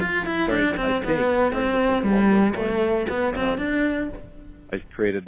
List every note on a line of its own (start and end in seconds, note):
0.00 0.25 F4
0.25 0.49 E4
0.49 0.75 D4
0.76 1.02 C4
1.04 1.52 B3
1.52 2.02 C4
2.02 2.54 G3
2.55 3.07 A3
3.09 3.34 B3
3.35 3.57 C4
3.57 4.09 D4